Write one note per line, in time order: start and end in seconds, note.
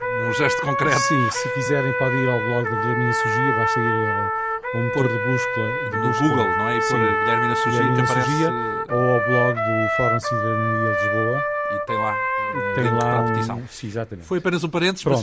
0.00 0.64 B4
0.64 1.30 C#5
1.34 2.64 B4
2.64 4.62 A4
4.63 5.92 B4
5.92 8.88 A4
8.89 9.55 D5
9.55 10.21 E5
10.23 11.87 D5
11.87 12.53 C5
12.53 12.84 B4
12.84 13.50 A4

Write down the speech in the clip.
um gesto concreto. Sim, se quiserem podem ir ao blog da Guilhermina Sugia, basta ir ao um motor de busca de no busca, Google, não é? E pôr Guilhermina Sugia Guilhermina que aparece ou ao blog do Fórum Cidadania Lisboa e tem lá um tem link lá para a petição. Um... Sim, exatamente. Foi apenas um parênteses, Pronto.